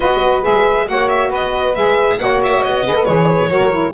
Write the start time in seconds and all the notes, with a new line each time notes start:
0.00 B3 F#4 B4 D#5
0.42 G#3 G#4 E5
0.85 A#3 F#4 C#5 F#5
1.08 E5
1.28 B3 B4 D#5
1.75 G#3 G#4 E5
2.18 A#3 F#4 C#5 F#5
2.43 E5
2.62 B3 D#5
2.85 G#4 B4
2.94 A4
3.04 E3 G#4 C#5
3.48 F#3 F#4 A#4
3.70 E4